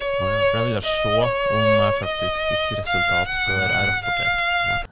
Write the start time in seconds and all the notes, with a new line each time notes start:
0.00 C#5
0.83 D#5
1.22 C#5
2.02 D#5
2.86 F5
3.25 F#5
4.02 F5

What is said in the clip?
Å ja. For jeg ville se om jeg faktisk fikk resultat før jeg rapporterte. Ja.